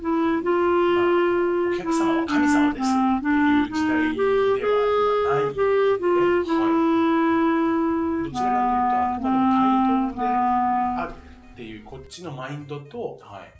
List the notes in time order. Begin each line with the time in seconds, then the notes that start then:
0.00 E4
0.42 F4
1.82 E4
2.27 D4
2.75 C4
3.21 D4
3.68 D#4
4.15 G4
4.59 G#4
5.54 G4
5.98 F4
6.44 E4
8.30 B3
9.19 C4
10.13 B3